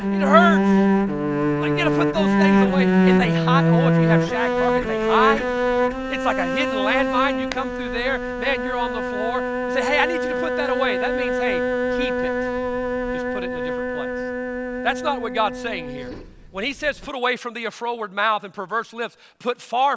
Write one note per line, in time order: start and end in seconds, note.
0.00 1.07 G3
1.07 2.14 D3
2.15 2.68 G3
2.68 3.22 F#3
3.24 4.28 E3
4.28 4.81 B3
4.84 5.37 A3
5.38 5.91 B3
5.91 7.52 C4
7.53 16.11 B3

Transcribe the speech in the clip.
It hurts. Like, you gotta put those things away. And they hide. Oh, if you have shag carpet, they hide. It's like a hidden landmine. You come through there, man, you're on the floor. You say, hey, I need you to put that away. That means, hey, keep it. Just put it in a different place. That's not what God's saying here. When he says, put away from thee a froward mouth and perverse lips, put far